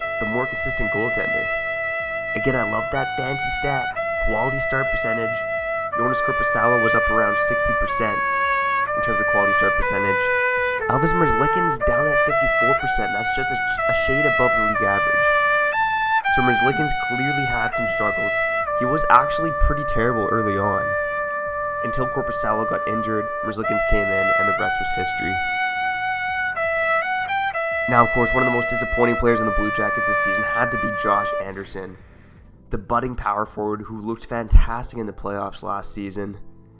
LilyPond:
\new Staff \with { instrumentName = "trumpet" } { \time 4/4 \tempo 4 = 61 e''2. fis''4 | e''2 d''2 | cis''4 d''4 b'4 a'4 | d''8 e''8 fis''4 e''4 d''4 |
a''8 g''8 fis''4 e''4 d''4~ | d''1 | e''4 fis''2 e''8 fis''16 g''16 | e''4.~ e''16 d''2~ d''16 | }